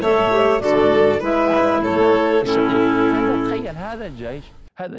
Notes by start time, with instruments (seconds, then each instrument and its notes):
0.00 bassoon A3, clarinet A4 E5, violin C#5
0.31 clarinet G4
0.59 bassoon D3, clarinet F#4 D5, violin A4
1.19 bassoon G#3, clarinet E4 E5, violin B4
1.82 bassoon A3, violin A4, clarinet C#5
2.42 bassoon A2, clarinet C#4 A4, violin E4